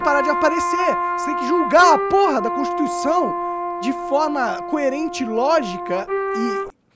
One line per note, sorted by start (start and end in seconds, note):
0.00 1.78 F4
1.79 2.37 G4
2.37 6.07 F4
6.07 6.67 G4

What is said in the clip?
parar de aparecer, vocês têm que julgar a porra da Constituição de forma coerente, lógica e.